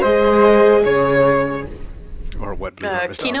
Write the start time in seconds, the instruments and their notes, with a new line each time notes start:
0.00 cello G#3, viola G#4, flute C5, violin D#5
0.84 cello C#3, violin C#5, flute C#5